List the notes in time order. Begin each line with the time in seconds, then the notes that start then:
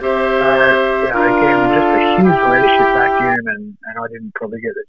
0.00 C4 G4 C5 E5
1.12 D4 F4 A#4 F5
1.68 A4
2.22 E4 G4 G5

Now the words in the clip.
So, you know, again, just a huge leadership vacuum, and, and I didn't probably get the